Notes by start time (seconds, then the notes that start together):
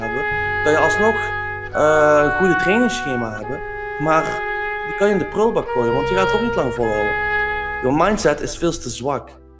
0.00 G#4
1.72 F#4
3.41 G#4
5.66 A#4
6.82 G#4